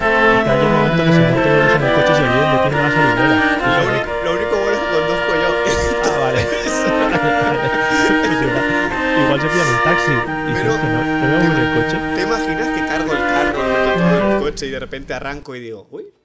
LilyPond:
<<
  \new Staff \with { instrumentName = "clarinet" } { \time 4/4 \tempo 4 = 133 e''2~ e''8 d''8 c''4 | d''4 dis''4 ais''4 g''4 | f''8 dis''8 d''2.~ | d''2~ d''8. dis''4 f''16~ |
f''8. g''4. gis''8 ais''4 a''16~ | a''8. ais''2 g''4~ g''16~ | g''1~ | g''4 f''4 dis''4 d''4 | }
  \new Staff \with { instrumentName = "oboe" } { \time 4/4 a'4 b'2 a'4 | g'2 ais'2 | a'4 ais'2.~ | ais'2.~ ais'16 a'8 ais'16~ |
ais'2.~ ais'8. c''16~ | c''8. d''2 ais'4~ ais'16~ | ais'1~ | ais'4 b'4 c''4. b'8 | }
  \new Staff \with { instrumentName = "cello" } { \time 4/4 c'4 b4 e'4. f'8 | e'8 d'8 c'4 f'4 dis'8 d'8 | c'8 f'2.~ f'8~ | f'2~ f'8. dis'4 d'16~ |
d'8. dis'2 f'4 dis'16~ | dis'8. f'2 dis'4~ dis'16~ | dis'1~ | dis'4 f'4 g'4 gis'8 g'8 | }
  \new Staff \with { instrumentName = "cello" } { \time 4/4 a4 gis4 e4 a4 | b4 c'4 d'4 dis'4 | f'4 ais2.~ | ais2~ ais8. c'4 ais16~ |
ais8. dis'2 d'4 c'16~ | c'8. ais2 dis4~ dis16~ | dis1 | dis'4 d'4 c'4 f8 g8 | }
>>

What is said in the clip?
Quizá haya un momento que se monten los dos en el coche y se olviden de ti en una gasolinera. Lo único, lo único bueno es que conduzco yo. Ah, vale. vale, vale. Pues igual, igual se pillan un taxi. Y Pero- hostia, ¿no, no habíamos venido en coche? ¿Te imaginas que cargo el carro, lo meto todo en el coche y de repente arranco y digo, uy?